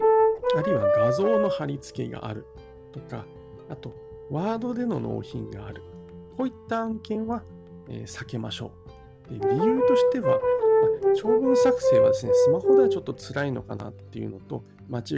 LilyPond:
\new Staff \with { instrumentName = "horn" } { \time 4/4 \tempo 4 = 147 a'4 b'8 cis''8 d''4 cis''4 | a'1~ | a'1~ | a'1~ |
a'1~ | a'2. g'8 a'8 | b'4 c''8 b'8 a'4 g'8 a'8 | b'4 c''4 b'4 g'4 | }